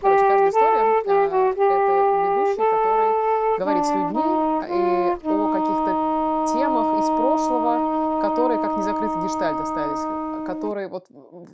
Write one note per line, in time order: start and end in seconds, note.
0.01 0.51 G4
0.51 1.03 A4
1.03 1.28 G4
1.28 1.54 F#4
1.55 2.56 G4
2.56 3.59 A4
3.62 4.11 D4
4.11 4.63 D#4
4.65 5.17 F4
5.20 10.71 D#4